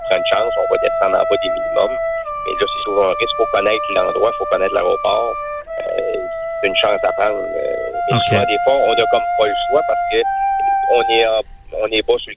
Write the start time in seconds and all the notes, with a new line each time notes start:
0.00 E5
2.24 D5
5.66 E5
7.91 F5
10.18 G5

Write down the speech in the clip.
prend une chance, on va descendre en bas des minimums. Mais là, c'est souvent un risque. Il faut connaître l'endroit, il faut connaître l'aéroport. c'est une chance à prendre. mais souvent, des fois, on n'a comme pas le choix parce que on est on est bas sur le